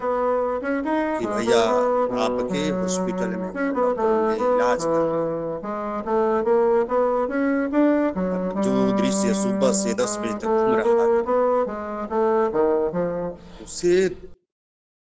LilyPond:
\new Staff \with { instrumentName = "bassoon" } { \time 4/4 \tempo 4 = 144 b4. cis'8 dis'4 gis8 ais8 | b4 b,4 fis2~ | fis8 cis'8 b8 a4 b4 e8~ | e4. gis4 a4 ais8~ |
ais8 b4 cis'4 d'4 fis8~ | fis8 g2.~ g8 | gis4 a4 ais4 b4 | gis4 a4 dis4 f4 | }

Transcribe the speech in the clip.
कि भैया आपके हॉस्पिटल में है, डॉक्टर उन्हें इलाज कर रहे हैं। जो दृश्य सुबह से दस बजे तक घूम रहा था, उसे